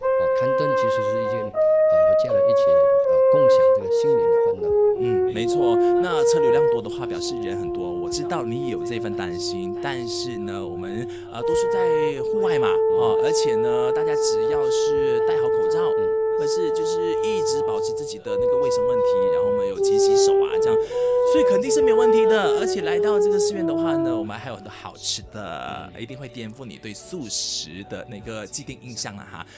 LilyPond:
\new Staff \with { instrumentName = "horn" } { \time 4/4 \tempo 4 = 79 c''2 dis''4 cis''4 | c''4 ais'4 gis'8 fis'8 f'4 | ais'4 f'2.~ | f'2. ais'4 |
a'1~ | a'1 | b'2 g'4 a'8 b'8~ | b'8 a'4 gis'16 fis'16 gis'4 e'4 | }